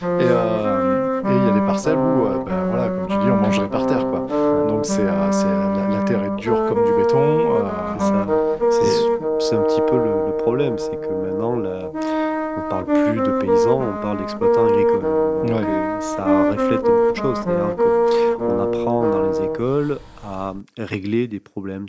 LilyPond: \new Staff \with { instrumentName = "bassoon" } { \time 4/4 \tempo 4 = 98 f4 c'4 g4 c4 | fis4 g4 c4 d4 | g2~ g8 a8 ais4~ | ais8 gis8 g8 dis8 ais4 dis4~ |
dis2.~ dis8 dis'8~ | dis'4 d'8 c'8 ais8 gis4 ais8~ | ais8 dis4 dis'4 d'8 c'8 ais8 | gis8 f8 ais4 ais,4 dis4 | }